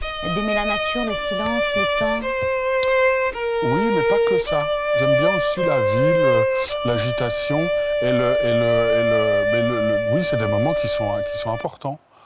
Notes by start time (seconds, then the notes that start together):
0.02 D#5
1.09 D5
2.21 C5
3.33 A#4
4.45 D5
5.56 C5
6.68 D5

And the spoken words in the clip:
d'aimer la nature, le silence, le temps? Oui, mais pas que ça. J'aime bien aussi la ville, euh, l'agitation et le, et le, et le, mais le- le- oui, c'est des moments qui sont, qui sont importants.